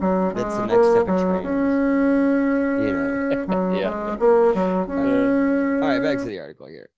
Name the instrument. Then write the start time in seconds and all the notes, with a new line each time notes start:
bassoon
0.00 F#3
0.33 G#3
0.69 A#3
1.06 F#3
1.42 C#4
3.47 F#3
3.82 G#3
4.19 A#3
4.53 F#3
4.86 C#4